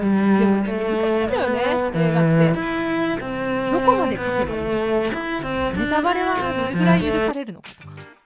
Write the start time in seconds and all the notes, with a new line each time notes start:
0.01 G3
0.66 A3
1.29 B3
1.94 E3
2.54 E4
3.19 C4
4.16 B3
4.47 A3
5.13 E4
5.42 C4
5.75 D4
6.06 E4
6.40 C4
6.73 F3
7.00 A3